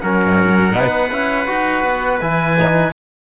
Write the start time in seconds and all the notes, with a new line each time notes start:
0.00 F#3 C#4 A#4 F#5
0.72 B3 D#4 B4
1.11 C#4 E4
1.46 D#4 F#4
1.84 B3
2.20 E3 E4 G#5
2.59 D#4